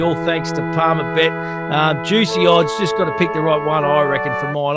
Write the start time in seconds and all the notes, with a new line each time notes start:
0.00 E3 E4 G#4 B4
2.26 A3 A4 C#5
3.04 G#3
3.79 F#3 F#4 D5